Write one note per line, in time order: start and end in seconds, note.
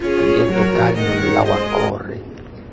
0.00 0.48 C#4
0.00 0.47 F4
0.00 0.49 G#4
0.00 0.97 C#5
0.48 0.72 F#3
0.48 0.94 F#4
0.48 0.94 A#4
0.73 0.94 F3
0.94 1.42 D#3
0.94 1.42 A#4
0.94 1.18 D#5
0.94 1.44 F#5
1.20 1.44 C#5
1.44 1.90 G#3
1.44 1.90 G#4
1.44 1.68 C5
1.44 1.90 D#5
1.69 1.90 A#4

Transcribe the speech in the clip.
el viento cálido y el agua corre.